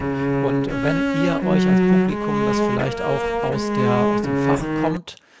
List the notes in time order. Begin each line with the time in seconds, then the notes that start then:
0.00 C#3
0.71 C#4
1.41 F#3
2.09 G#3
2.82 A#3
3.53 G#3
4.23 C#3
4.59 D#3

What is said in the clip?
Und wenn ihr euch als Publikum, das vielleicht auch aus, der, aus dem Fach kommt,